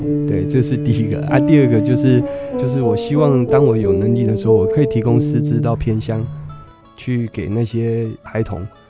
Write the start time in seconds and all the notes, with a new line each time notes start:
0.00 D3
1.28 D4
2.20 C#4
2.51 B3
2.81 A#3
3.14 B3
3.47 A3
3.82 G3
4.43 A3
5.06 D3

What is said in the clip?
对，这是第一个啊。第二个就是就是我希望当我有能力的时候，我可以提供师资到偏乡去给那些孩童。